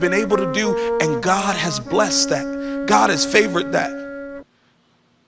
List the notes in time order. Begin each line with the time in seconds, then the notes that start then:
0.00 C#4
0.29 C4
0.62 A#3
1.21 G#3
1.84 C#4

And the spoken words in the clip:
been able to do, and God has blessed that. God has favored that.